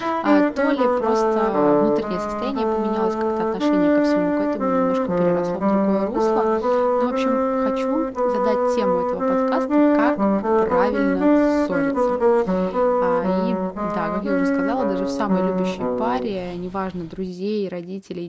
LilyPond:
\new Staff \with { instrumentName = "bassoon" } { \time 4/4 \tempo 4 = 118 e'8 d'8 cis'8 b8 a4 d4 | gis4 a2 d'4~ | d'4 c'4 f4 g4 | a4 b4 c'2 |
b2 c'4 d'4 | g8 a8 b8 cis'8 d'4 cis'8 b8 | ais8 fis8 b4 fis4 gis4 | cis'4 cis4 fis4 b,4 | }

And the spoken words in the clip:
а то ли просто внутреннее состояние поменялось, как-то отношение ко всему к этому немножко переросло в другое русло. Ну, в общем, хочу задать тему этого подкаста «Как правильно ссориться». А, и да, как я уже сказала, даже в самой любящей паре, неважно, друзей, родителей,